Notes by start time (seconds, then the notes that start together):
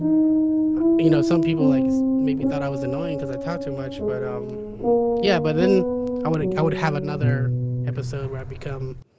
0.00 D#4
0.79 E4
1.58 C4
2.41 C#4
3.99 G#3
4.83 A#3
5.58 B3
6.41 F#3
7.20 B2